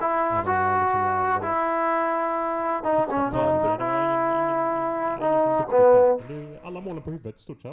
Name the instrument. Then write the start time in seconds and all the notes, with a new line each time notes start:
trombone
0.00 E4
0.46 F#4
1.42 E4
2.83 D#4
3.10 C#4
3.32 D#4
3.79 E4
5.20 D#4
5.70 B3